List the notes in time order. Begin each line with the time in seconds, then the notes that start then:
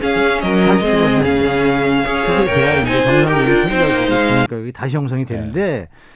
0.00 C#4 G#4 F5
0.41 F#3 A#4 D#5
0.80 G#3 C4 G#4
1.23 C#3 C#4 F5
2.04 C#4 G#4 C#5
2.27 C4
2.46 A#3 A#4 G5
2.83 C4 D#4 G#5
2.89 C5
3.06 D4 F4
3.26 D#4 G4 A#4 G5
3.46 D4 F4
3.66 C4 D#4 C5
3.89 A#3
4.07 G#3 F5